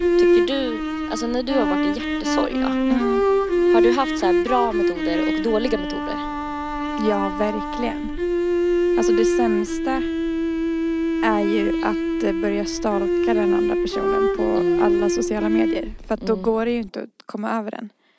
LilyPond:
\new Staff \with { instrumentName = "viola" } { \time 4/4 \tempo 4 = 121 f'4 dis'2 d'4 | dis'8 d'8 c'4 g'4 f'4 | dis'8 f'8 g'8 f'8 dis'4 d'4~ | d'1~ |
d'8 f'2. e'8~ | e'1~ | e'2 f'2 | g'4 f'2 e'4 | }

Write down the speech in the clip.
tycker du, alltså när du har varit i hjärtesorg då. Mm. Har du haft så här bra metoder och dåliga metoder? Ja, verkligen. Alltså det sämsta är ju att eh, börja stalka den andra personen på Mm. alla sociala medier. För att då Mm. går det ju inte att komma över den.